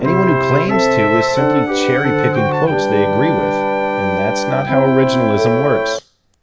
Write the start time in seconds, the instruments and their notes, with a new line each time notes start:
0.00 tuba C3, trombone E4, horn G4, trumpet C5
0.65 tuba C4, trombone A4, horn C5, trumpet E5
1.05 tuba A3
1.36 tuba D4, trumpet F#5
1.67 trombone G4, horn B4
2.02 tuba D3, trombone A4, horn C5
2.35 trombone F#4, trumpet G5
2.52 trumpet A5
2.66 tuba G3, trombone D4, horn B4, trumpet G5
4.66 tuba C4, trombone E4, horn C5
5.33 tuba A3, horn C#5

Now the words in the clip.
Anyone who claims to is simply cherry picking quotes they agree with, and that's not how originalism works.